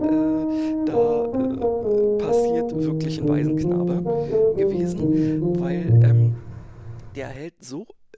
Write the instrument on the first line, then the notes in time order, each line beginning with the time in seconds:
tuba
0.00 D#4
0.92 A#3
1.32 C4
1.60 A#3
1.83 G#3
2.27 A#3
2.71 D#3
3.21 D3
3.40 D#3
3.63 F3
4.05 A#3
4.31 A3
4.55 G3
4.73 F3
4.99 D#3
5.41 F3
5.87 A#2